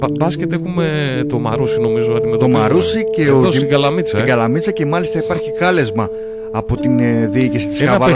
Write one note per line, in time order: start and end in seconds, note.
0.00 0.35 D3
0.35 0.73 E3
0.75 1.12 F#3
1.12 1.49 D3
1.50 6.75 A3
6.76 7.89 D4